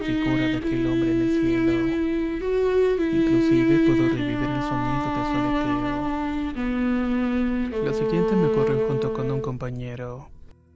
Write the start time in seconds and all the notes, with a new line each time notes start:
0.00 D#4
0.63 E4
2.41 F#4
2.98 E4
4.17 D4
6.55 B3
7.71 A3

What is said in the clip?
figura de aquel hombre en el cielo. Inclusive puedo revivir el sonido de su aleteo. Lo siguiente me ocurrió junto con un compañero.